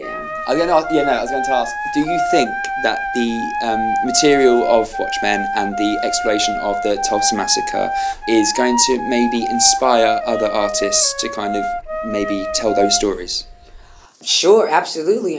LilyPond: \new Staff \with { instrumentName = "flute" } { \time 4/4 \tempo 4 = 147 dis''2 f''4 g''4 | gis''4 f''4 g''2 | gis''4 g''4 f''2 | g''2 f''2~ |
f''4 g''4 gis''4 g''4 | gis''4 ais''4 gis''4 g''4 | f''4 dis''2 cis''4 | f''4 dis''2 f''4 | }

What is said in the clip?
Yeah. I was going to, ask, yeah, no, I was going to ask. Do you think that the um, material of Watchmen and the exploration of the Tulsa massacre is going to maybe inspire other artists to kind of maybe tell those stories? Sure, absolutely.